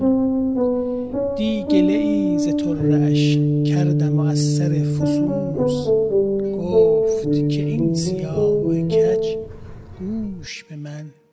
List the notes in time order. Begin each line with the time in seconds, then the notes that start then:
0.00 C4
0.55 B3
1.12 C#4
1.66 D4
2.79 D3
4.99 D4
5.26 C#4
5.57 B3
5.85 A3
6.09 G3
6.71 A3
7.23 D3
7.77 E3
8.04 F#3
8.34 G#3
8.62 E3
8.89 A3